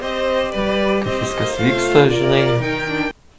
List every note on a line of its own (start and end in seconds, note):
0.00 0.52 C4
0.00 1.57 G4
0.00 0.51 C5
0.00 0.51 D#5
0.51 1.04 G3
0.51 1.03 B4
0.51 1.03 D5
1.04 1.30 C4
1.04 2.08 C5
1.04 1.55 D#5
1.31 1.57 A#3
1.55 2.08 A3
1.55 2.60 F4
1.55 2.07 F5
2.08 2.59 A#3
2.08 3.11 A#4
2.08 2.61 D5
2.59 3.11 D#3
2.59 2.86 D#4
2.59 3.11 G5
2.88 3.11 D4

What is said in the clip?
kaip viskas vyksta, žinai.